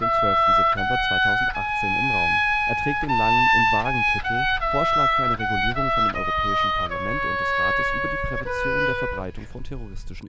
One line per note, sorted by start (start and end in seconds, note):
0.00 0.76 E5
0.76 1.53 F#5
1.53 3.07 G#5
3.08 3.84 A5
3.84 4.23 G#5
4.23 4.60 F#5
4.60 5.37 E5
5.38 5.74 F#5
5.74 6.13 E5
6.13 6.89 D#5
6.89 8.43 C#5
8.45 9.22 B4